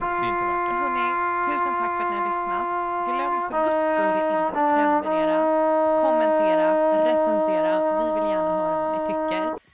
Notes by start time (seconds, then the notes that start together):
0.00 F4
3.52 D#4
4.54 D4
5.04 D#4